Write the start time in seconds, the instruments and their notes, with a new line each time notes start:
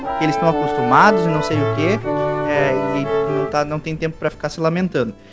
0.00 tuba C#4, trombone E4, violin A#4, flute G5
0.28 violin A4
0.50 tuba D4, trombone D4, flute F#5
0.97 tuba A3, flute E5
1.27 violin B4
1.51 tuba A2, trombone C#4, violin A4
1.76 violin G4
2.02 tuba D3, trombone D4, violin F#4, flute D5
2.52 tuba G3, violin B4, flute E5
3.01 tuba A3, trombone C#4, violin A4
3.27 violin G4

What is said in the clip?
que eles estão acostumados e não sei o quê, é, e que não, tá, não tem tempo para ficar se lamentando.